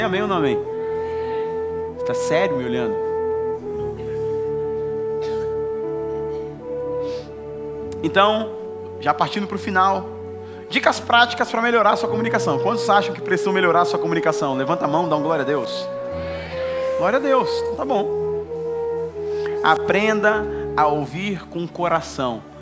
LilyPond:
\new Staff \with { instrumentName = "horn" } { \time 4/4 \tempo 4 = 91 fis'8 gis'8 a'2 b'4 | a'4. gis'8 a'2~ | a'2 b'4 a'4~ | a'1~ |
a'2 ais'2 | gis'2 cis''2~ | cis''4 c''4 ais'4 gis'4 | ais'4 gis'2. | }